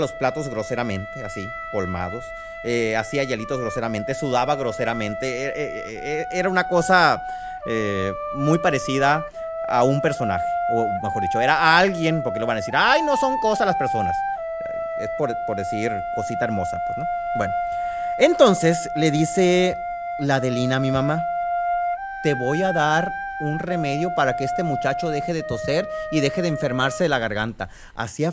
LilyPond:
\new Staff \with { instrumentName = "flute" } { \time 4/4 \tempo 4 = 71 e''1 | d''8 e''2~ e''8 fis''4~ | fis''4 d''2 e''4 | f''4 g''4 e''4 a''4 |
g''4 e''4 f''2~ | f''1 | e''4 f''4 g''2 | f''2 dis''2 | }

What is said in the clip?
los platos groseramente, así, colmados, eh, hacía hielitos groseramente, sudaba groseramente. E, e, e, era una cosa eh, muy parecida a un personaje, o mejor dicho, era a alguien, porque lo van a decir, ay, no son cosas las personas. Es por, por decir cosita hermosa, pues, ¿no? Bueno, entonces le dice la Delina a mi mamá, te voy a dar un remedio para que este muchacho deje de toser y deje de enfermarse de la garganta. Hacía